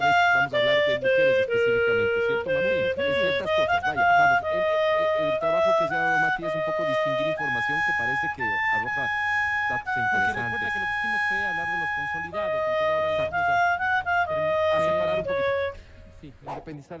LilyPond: \new Staff \with { instrumentName = "clarinet" } { \time 4/4 \tempo 4 = 122 f''4 d''4 c''4 ais'4~ | ais'4 c''4 cis''4 dis''8 f''16 fis''16 | f''4 dis''2 e''4 | fis''4 dis''2 gis''4~ |
gis''4 a''4 gis''2 | fis''4 gis''2.~ | gis''4 dis''2 f''4 | fis''8 f''8 dis''2 cis''4 | }